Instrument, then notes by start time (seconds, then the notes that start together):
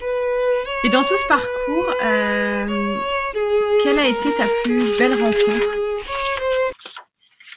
violin
0.00 B4
0.65 C#5
1.31 B4
2.68 C#5
3.33 G#4
4.01 A#4
4.67 G#4
6.06 C#5
6.38 C5